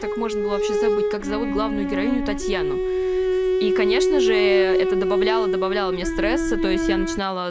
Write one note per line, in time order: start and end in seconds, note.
0.00 1.20 G#4
1.21 2.40 C#4
2.40 6.00 F#4
6.01 7.19 E4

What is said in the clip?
так можно было вообще забыть, как зовут главную героиню Татьяну? И, конечно же, это добавляло, добавляло мне стресса, то есть я начинала